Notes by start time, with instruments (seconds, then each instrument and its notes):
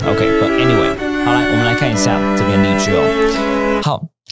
0.00 cello C#4, viola E4, violin A4 E5
0.48 violin G4
0.97 viola D4, cello D4, violin F#4 F#5
1.91 cello G3, violin B4 E5
2.86 cello A3, viola C#4, violin A4
3.34 cello G#3, violin B4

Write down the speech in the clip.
OK，but anyway， 好来，我们来看一下这边例句哦。好，